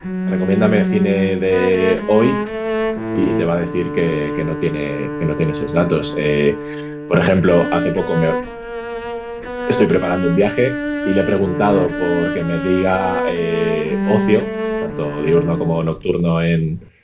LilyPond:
\new Staff \with { instrumentName = "cello" } { \time 4/4 \tempo 4 = 121 fis2. b8 a8 | gis4 a4 a,4 d4~ | d1~ | d2. d'4 |
b4 ais2 b4 | cis'4 d'2 d4 | d'4 cis'4 b4 a4 | g4 a4 d2 | }